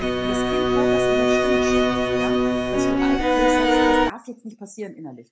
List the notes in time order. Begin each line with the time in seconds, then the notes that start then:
0.00 B2 B3 F#4 D#5
2.74 C#4
2.98 F#5
3.18 B3 D#4 B4
3.65 A#4